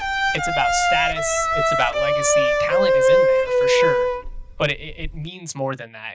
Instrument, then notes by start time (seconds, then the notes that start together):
violin
0.00 G5
0.37 F5
1.15 E5
1.93 D5
2.70 C5
3.45 B4